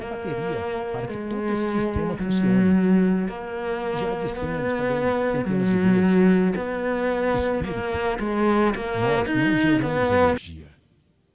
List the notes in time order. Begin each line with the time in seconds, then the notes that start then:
0.00 A#3
1.08 G#3
2.19 F#3
3.28 A#3
4.35 B3
5.45 F#3
6.56 B3
7.64 A#3
8.19 G#3
8.75 A#3
9.26 D#4
9.82 B3